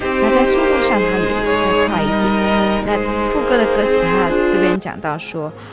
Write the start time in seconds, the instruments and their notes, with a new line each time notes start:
0.00 cello C4, viola D#4, violin G4 C5
0.49 cello A#3
0.93 cello G#3, violin G#4
1.44 violin C#5
1.88 cello G3, violin A#4 D#5
2.84 cello G#3, violin G#4 C5
3.32 cello A#3
3.81 cello C4
4.29 cello D4, viola F4